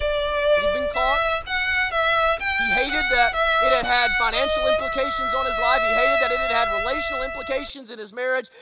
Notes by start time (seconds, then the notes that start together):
0.00 D5
0.94 E5
1.46 F#5
1.91 E5
2.39 G5
2.88 F#5
3.33 E5
3.83 F#5
4.32 D#5
4.80 E5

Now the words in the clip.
that he'd been caught. He hated that it had had financial implications on his life. He hated that it had had relational implications in his marriage.